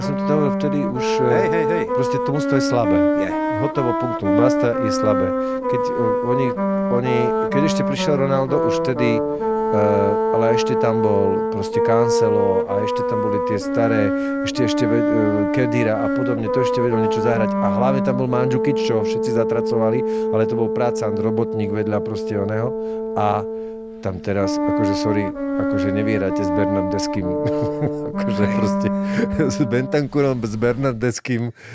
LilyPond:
\new Staff \with { instrumentName = "bassoon" } { \time 4/4 \tempo 4 = 64 g4 a4 b8 cis'8 d'8 dis'8 | e'8 d'8 c'4 b4 g8 a8 | g8 fis8 e8 d8 a2~ | a8 ais4 b4 cis'4 d'8~ |
d'4 cis'8 b8 a8 g4 a8~ | a1~ | a2 d'4 cis'4 | d'4 d4 g2 | }